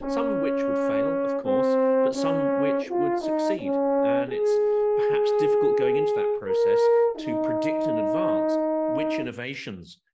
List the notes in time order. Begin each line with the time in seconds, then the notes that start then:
0.01 C#4
1.43 C4
2.13 C#4
2.89 F4
3.21 D#4
3.57 C#4
4.27 G#4
6.45 A#4
7.15 D#4